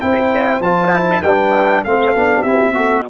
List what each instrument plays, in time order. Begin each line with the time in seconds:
0.00 tuba C4, trombone E4, horn C5, trumpet G5
0.60 tuba F3, trombone F4, trumpet A5
0.92 trombone E4
1.22 tuba G3, trombone D4, horn B4, trumpet G5
1.84 tuba A3, trombone C4, horn A4, trumpet F5
2.15 tuba B3, trombone D4
2.42 tuba C4, trombone E4, horn G4, trumpet E5
2.73 trombone F#4, horn A4